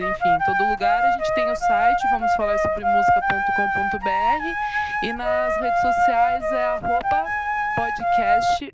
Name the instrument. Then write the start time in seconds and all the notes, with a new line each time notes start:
flute
0.00 D#5
0.20 F5
0.39 G5
0.80 F5
1.19 D#5
1.60 F5
1.99 G5
2.20 F5
2.39 D#5
2.81 F5
3.20 G5
4.01 A#5
4.38 G#5
5.22 D#5
5.61 F5
6.40 D#5
6.81 F5
7.03 G5
7.22 G#5
8.00 F5